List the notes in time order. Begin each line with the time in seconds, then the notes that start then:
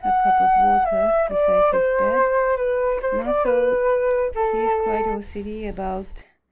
0.00 F#5
0.85 E5
1.29 D5
1.72 C5
2.57 B4
3.02 C5
3.25 D5
3.44 B4
4.34 A4